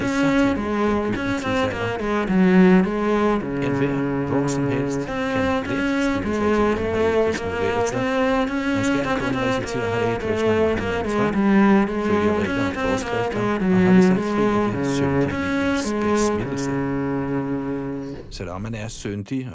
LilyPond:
\new Staff \with { instrumentName = "cello" } { \time 4/4 \tempo 4 = 106 cis'4 gis4 cis'8 c'8 ais8 gis8 | fis4 gis4 cis2~ | cis4 c'4 cis'4 gis4 | a4 ais4 c'4 cis'4 |
c'16 cis'16 c'8 ais4 a4 ais8 gis8 | g4 gis4 cis'8 c'8 ais8 gis8 | fis4 gis4 cis4 cis'4 | gis4 cis2. | }